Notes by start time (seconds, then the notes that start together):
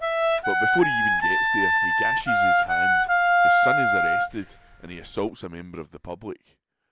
0.00 E5
0.42 F#5
0.80 G#5
1.21 A5
2.25 F5
2.66 F#5
3.07 F5